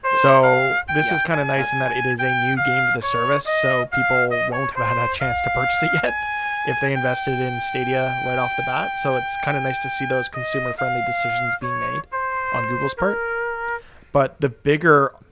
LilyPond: \new Staff \with { instrumentName = "trumpet" } { \time 4/4 \tempo 4 = 139 c''4 f''4 g''4 gis''4~ | gis''4 g''4 f''4 cis''4 | dis''4 f''4 dis''8 cis''8 c''4 | f''2 gis''2 |
g''1~ | g''1 | dis''4 f''2 cis''4 | c''2 ais'2 | }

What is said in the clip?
Gris. So this Yeah, is kind of nice that's in that it is a new game to the service, so people won't have had a chance to purchase it yet if they invested in Stadia right off the bat. So it's kind of nice to see those consumer-friendly decisions being made on Google's part. But the bigger,